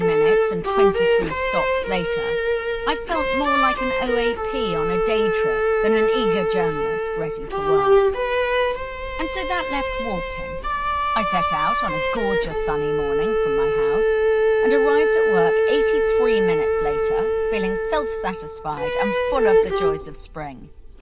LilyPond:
\new Staff \with { instrumentName = "viola" } { \time 4/4 \tempo 4 = 96 a'4 g'8 ais'8 c''4 ais'4~ | ais'4 c''8 d''8 c''8 ais'8 a'4~ | a'1 | g'4 b'4 c''2~ |
c''4 d''2 c''8 ais'8 | a'1~ | a'1~ | a'2 b'4 a'8 g'8 | }